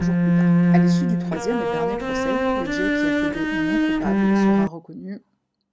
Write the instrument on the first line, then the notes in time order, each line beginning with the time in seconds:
cello
0.00 F3
1.35 A#3
2.00 C4
2.65 D4
3.33 D#4
4.03 G3